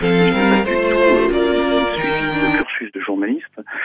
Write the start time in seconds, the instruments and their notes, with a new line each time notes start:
0.00 cello F3, viola C4, violin A4 F5
0.33 cello G3, violin A#4
0.64 cello A3, viola F4, violin C5
1.30 cello A#3, violin A#4 D5
1.97 cello D#3, viola D#4, violin G5
2.32 viola D4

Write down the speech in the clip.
mais je n'avais pas du tout euh, suivi de cursus de journaliste